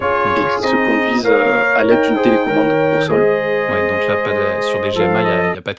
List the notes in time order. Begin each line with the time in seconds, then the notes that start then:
0.00 C#4 F4 G#4 C#5
0.61 C4 D#4 D#5
1.23 A#3 A#4 C#5 F5
1.88 D#4 G5
2.15 G#4 C5
2.46 D#3 A#4 C#5
3.07 G#3 G#4 C5 D#5
4.95 F3 A4 F5
5.24 D#5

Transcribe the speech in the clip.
et qui se conduisent euh, à l'aide d'une télécommande au sol. Ouais, donc là, pas de, sur des GMA, il n'y a, y a pas de